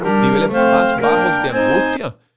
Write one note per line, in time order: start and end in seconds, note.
0.00 0.48 G3
0.00 0.50 D4
0.00 0.50 G4
0.00 0.51 A#4
0.48 0.98 A3
0.48 1.00 C4
0.48 0.98 C5
0.48 1.01 F5
0.98 1.47 A#3
0.98 1.50 D4
0.98 1.47 A#4
0.98 1.51 G5
1.47 1.97 C4
1.47 1.97 D#4
1.47 1.97 C5
1.47 1.97 G#5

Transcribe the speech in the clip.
Niveles más bajos de angustia.